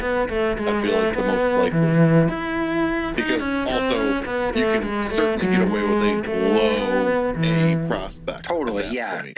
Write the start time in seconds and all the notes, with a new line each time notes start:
0.00 B3
0.29 A3
0.57 G#3
0.85 A3
1.14 B3
1.71 E3
2.28 E4
3.17 D#4
3.39 C#4
3.71 C4
3.96 C#4
4.25 B3
4.54 A3
4.82 G#3
5.10 A3
5.41 F#3
5.67 G#3
6.26 A3
6.77 B3
7.35 E3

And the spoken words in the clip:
I feel like, the most likely. Because also, you can certainly get away with a low A prospect. Totally, yeah, point.